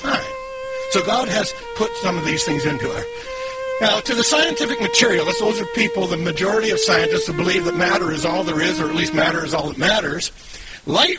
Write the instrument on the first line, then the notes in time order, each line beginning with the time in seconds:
violin
0.00 C5
1.61 A#4
3.24 C5
4.03 A#4
6.46 A4
7.31 F4
8.12 D#4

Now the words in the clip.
time. So God has put some of these things into her. Now, to the scientific materialists, those are people, the majority of scientists who believe that matter is all there is, or at least matter is all that matters. Light